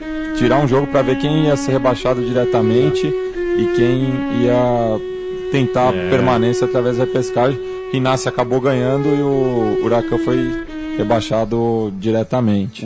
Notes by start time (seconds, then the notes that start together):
0.00 D#4
0.68 C#4
2.00 F#4
3.34 F4
3.98 C#4
4.67 F#4
8.66 G#4
9.32 F#4
9.99 E4
10.67 D#4